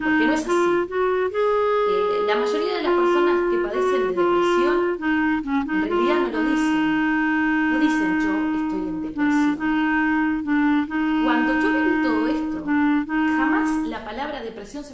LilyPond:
\new Staff \with { instrumentName = "clarinet" } { \time 4/4 \tempo 4 = 138 dis'4 f'4 fis'4 gis'4~ | gis'2~ gis'8 f'4.~ | f'8 fis'4 f'2 dis'8~ | dis'8 cis'8 dis'8 f'4 dis'4.~ |
dis'1~ | dis'4 d'4 dis'2 | d'4 dis'2.~ | dis'4 d'4 dis'2 | }